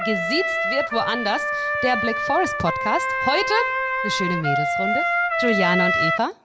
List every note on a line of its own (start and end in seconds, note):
0.00 0.88 E5
0.90 2.66 D5
2.66 4.42 C5
4.43 5.30 F5
5.30 6.18 E5